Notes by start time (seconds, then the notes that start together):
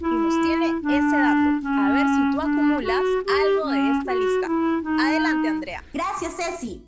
0.00 E4
0.81 D4
1.60 C#4
2.40 D4
2.82 F#4
3.24 G4
3.62 C#4
4.04 F#4
4.44 E4
4.81 D#4